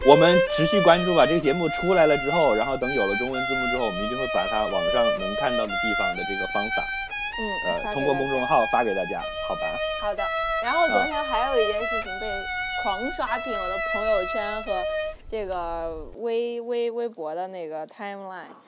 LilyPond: \new Staff \with { instrumentName = "violin" } { \time 4/4 \tempo 4 = 127 c''4 d''4 dis''4 f''4~ | f''2 g''4 f''4 | dis''2 d''4 dis''4 | f''4 g''2 gis''8 ais''8~ |
ais''8 gis''2. dis''8~ | dis''4. e''4 fis''4 dis''8~ | dis''4 e''8 fis''2~ fis''8 | e''2. dis''4 | }